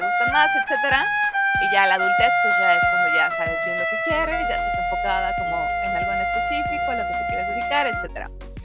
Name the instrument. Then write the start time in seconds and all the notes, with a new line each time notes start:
trumpet
0.00 F5
0.31 G5
0.66 G#5
1.32 G5
1.98 F5
3.30 E5
4.30 F5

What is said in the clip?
gustan más, etcétera. Y ya la adultez, pues ya es cuando ya sabes bien lo que quieres, ya estás enfocada como en algo en específico, a lo que te quieres dedicar, etcétera.